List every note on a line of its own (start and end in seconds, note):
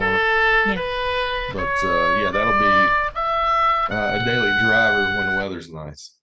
0.00 0.75 A4
0.75 1.53 B4
1.57 2.32 C#5
2.32 3.10 D5
3.15 3.90 E5
3.90 5.44 F#5